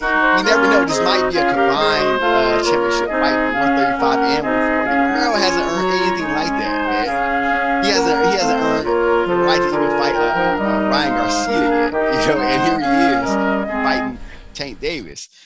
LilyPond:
<<
  \new Staff \with { instrumentName = "flute" } { \time 4/4 \tempo 4 = 136 ais'8 c''8 cis''4 dis''4 f''4 | dis''4 f''8 dis''8 cis''4 dis''4 | f''4 fis''4 dis''4 f''8 fis''8 | gis''4 ais''4 gis''4. fis''8 |
f''2 fis''4 f''8 dis''8 | cis''4 c''4 gis''4 g''4 | dis''4 f''2 dis''4 | fis''4 f''4 dis''2 | }
  \new Staff \with { instrumentName = "oboe" } { \time 4/4 fis'4 f'4 dis'4 gis'8 ais'8 | c''2 ais'4 gis'4~ | gis'4 ais'4 gis'2 | cis''2. c''4 |
gis'2 ais'4 c''4 | ais'4 a'4 ais'2~ | ais'4 c''4 ais'8 gis'8 g'4 | c''4 gis'4 ais'4 gis'4 | }
  \new Staff \with { instrumentName = "clarinet" } { \time 4/4 dis'4 cis'4 gis'8 fis'8 f'8 g'8 | gis'8 fis'8 f'2 dis'4 | cis'2 dis'4 cis'8 dis'8 | f'4 fis'8 f'8 dis'8 cis'8 dis'4 |
cis'2. c'4 | f'2.~ f'8 dis'16 d'16 | dis'2 d'4 dis'4~ | dis'4 cis'2 c'4 | }
  \new Staff \with { instrumentName = "bassoon" } { \time 4/4 dis'4 ais4 c'4 cis'4 | gis4 a4 ais4 c'4 | cis'4 ais4 c'4 cis'4 | cis4 fis4 gis2 |
cis4 cis'4 ais4 a4 | ais4 f4 d4 dis8 f8 | g4 gis4 ais4 dis4 | gis4 cis'4 g4 gis4 | }
>>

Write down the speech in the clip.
we never know. This might be a combined uh, championship fight for 135 and 140. Romero hasn't earned anything like that. Man. He hasn't he hasn't earned the right to even fight a uh, Ryan Garcia yet. You know, and here he is fighting Tank Davis.